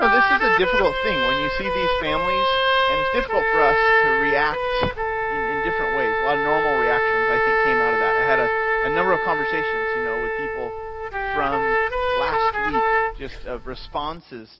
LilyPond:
\new Staff \with { instrumentName = "oboe" } { \time 4/4 \tempo 4 = 146 g'4 a'8 b'8 c''2 | b'4 c''2. | a'2. b'4 | a'1~ |
a'1~ | a'1~ | a'2. g'4 | a'4 b'4 a'8 gis'8 a'4 | }